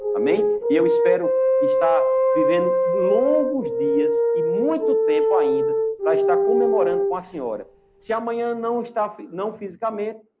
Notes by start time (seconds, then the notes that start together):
0.00 G#4
0.61 A#4
1.20 C5
3.61 A#4
4.79 A4
5.99 G4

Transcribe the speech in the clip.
Amém? E eu espero estar vivendo longos dias e muito tempo ainda para estar comemorando com a senhora. Se amanhã não está não fisicamente,